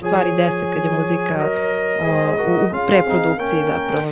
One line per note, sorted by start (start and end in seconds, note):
0.00 1.33 F3
0.00 1.37 G#4
0.00 2.03 C#5
0.00 1.38 G#5
1.33 2.00 F#3
1.33 2.73 D#5
1.39 2.02 A#4
2.02 2.71 G#3
2.02 2.36 G#4
2.02 2.37 C5
2.37 2.71 F#4
2.37 2.70 A#4
2.70 3.05 C#4
2.70 3.06 F4
2.70 3.37 G#4
2.70 3.39 F5
3.06 3.37 C4
3.06 3.37 D#4
3.37 4.04 A#3
3.37 4.04 C#4
3.37 4.04 A#4
3.37 4.04 G5